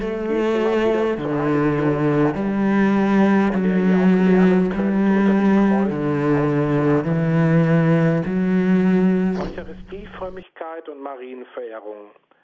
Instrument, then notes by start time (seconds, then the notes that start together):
cello
0.00 A3
1.17 D3
2.34 G3
3.52 F#3
4.73 G3
5.90 D3
7.04 E3
8.25 F#3